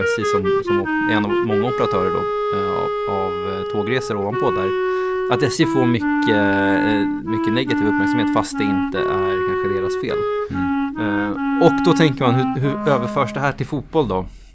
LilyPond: \new Staff \with { instrumentName = "clarinet" } { \time 4/4 \tempo 4 = 143 ais'8 gis'8 g'8 f'8 dis'4 f'8 g'8 | gis'1~ | gis'2~ gis'16 fis'4.~ fis'16~ | fis'4~ fis'16 e'4 d'4.~ d'16~ |
d'4~ d'16 e'4 d'4.~ d'16~ | d'16 cis'4 fis'2~ fis'8. | gis'4 cis'4 dis'4 cis'4~ | cis'4 c'4 gis2 | }